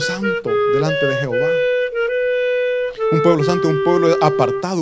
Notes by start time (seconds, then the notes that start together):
0.00 B4
0.21 A#4
0.45 G#4
0.85 C#5
1.29 B4
1.92 A#4
2.08 B4
2.97 A4
3.38 G4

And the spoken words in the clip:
santo delante de Jehová. Un pueblo santo, un pueblo apartado,